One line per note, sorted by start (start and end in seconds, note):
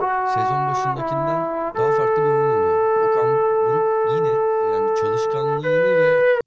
0.00 0.96 F#4
0.96 1.74 E4
1.74 5.62 A4
5.62 6.40 B4